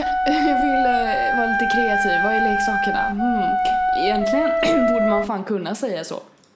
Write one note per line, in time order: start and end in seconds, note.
0.00 1.03 F#5
1.03 3.13 G5
3.16 4.19 F#5
4.19 5.24 E5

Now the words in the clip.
Jag vill eh, vara lite kreativ. Vad är leksakerna? Hmm. Egentligen borde man fan kunna säga så.